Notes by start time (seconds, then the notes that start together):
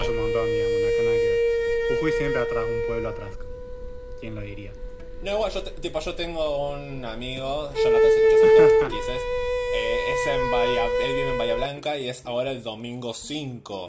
0.00 A#4
3.33 B4
7.75 A4
8.90 B4